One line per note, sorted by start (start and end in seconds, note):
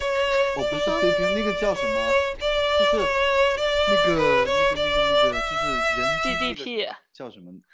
0.00 0.59 C#5
0.59 1.75 D5
1.75 2.34 C#5
2.40 2.98 D5
2.98 3.57 C#5
3.57 4.16 D5
4.17 4.45 B4
4.45 4.75 C#5
4.76 5.32 D5
5.32 6.50 E5